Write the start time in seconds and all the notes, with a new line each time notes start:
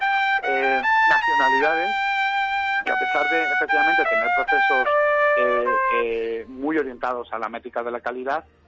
0.00 G5
0.42 F#5
0.62 G5
0.83 A5
1.22 A#5
1.61 G5
2.85 F#5
3.68 G5
4.04 E5
4.24 F5
4.47 G5
4.85 D5
5.65 C5